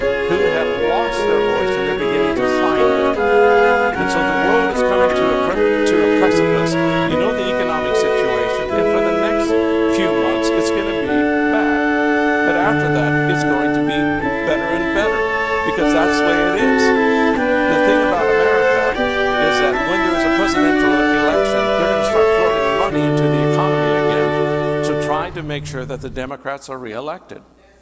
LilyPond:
<<
  \new Staff \with { instrumentName = "clarinet" } { \time 4/4 \tempo 4 = 76 cis''2. dis''4 | f''4 fis''4 dis''4 b'4~ | b'8 cis''8 dis''2 e''4 | cis''2 fis''2~ |
fis''4. g''8 a''2 | fis''4 a''4 g''4 fis''4 | g''4 a''8 g''8 fis''4 e''4~ | e''4 d''2. | }
  \new Staff \with { instrumentName = "violin" } { \time 4/4 gis'4 ais'4. gis'8 fis'4 | gis'4 ais'4 fis'4 gis'4~ | gis'8 ais'8 b'2. | a'1~ |
a'2. cis''4 | d''4 a'4 b'4 c''4 | d''4 e''4~ e''16 d''4.~ d''16 | cis''4 a'2. | }
  \new Staff \with { instrumentName = "cello" } { \time 4/4 f'2 fis'8 e'8 dis'8 cis'8 | b4 cis'4 b8 cis'8 dis'4 | e'4 fis'2 e'4~ | e'2 d'2~ |
d'2 e'4 a'4~ | a'4 fis'8 e'8 d'4 a'4 | g'8 fis'8 e'4 fis'8 a'8 b'4 | a'8 g'8 fis'2. | }
  \new Staff \with { instrumentName = "tuba" } { \time 4/4 cis'8 b8 ais8 gis8 fis4 b8 ais8 | gis4 fis4 b4 gis4 | e4 b4 a4 gis4 | a2 d'2 |
d4 d'4 cis'4 a4 | d'4 c'4 b4 a4 | b4 cis'4 d'4 g4 | a4 d2. | }
>>